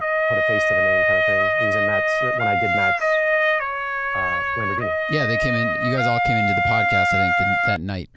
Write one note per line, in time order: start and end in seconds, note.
0.00 2.39 D#5
2.39 2.99 F5
3.00 3.59 D#5
3.59 4.79 C#5
4.80 5.97 D#5
5.97 7.76 F5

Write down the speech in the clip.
put a face to the name, kind of thing, he was in Matt's when I did Matt's uh, Lamborghini. Yeah, they came in. You guys all came into the podcast. I think the, that night.